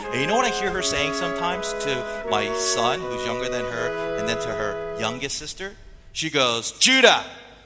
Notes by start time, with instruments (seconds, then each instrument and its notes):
0.00 bassoon G#3, clarinet G#4, oboe C5, flute G#5
0.35 flute F#5
0.76 bassoon C#4, oboe C#5, flute E5
1.50 bassoon G#3, oboe B4
2.22 bassoon A#3, clarinet F#4, oboe C#5
2.98 bassoon B3, oboe B4, flute D#5
3.70 bassoon E3, clarinet G#4, flute E5